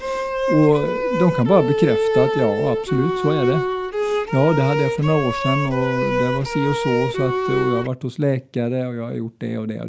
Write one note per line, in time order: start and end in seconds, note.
0.00 0.71 C5
0.74 1.44 B4
1.44 2.86 A4
2.86 3.92 F#4
3.92 4.27 G#4
4.27 4.98 A#4
5.02 5.69 C#5
5.69 6.41 B4
6.44 7.13 A#4
7.13 7.85 F#4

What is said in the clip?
Och de kan bara bekräfta att ja, absolut, så är det. Ja, det hade jag för några år sedan och det var si och så, så att, och jag har varit hos läkare och jag har gjort det och det och